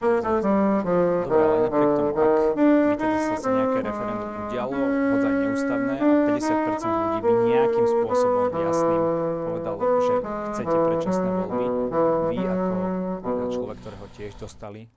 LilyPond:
\new Staff \with { instrumentName = "bassoon" } { \time 4/4 \tempo 4 = 141 ais8 a8 g4 f4 dis4 | d4 dis4 d'4 dis'4 | c'4 gis2 cis'4~ | cis'2 d'4 dis'4 |
e'4 ais2 b4 | e2. b4 | gis4 e4 fis4 b,4 | e4 fis2 b,4 | }